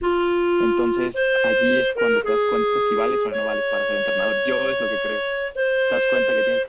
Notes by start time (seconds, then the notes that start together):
0.01 F4
1.13 C5
1.95 A#4
2.23 G#4
3.30 C#5
5.55 C5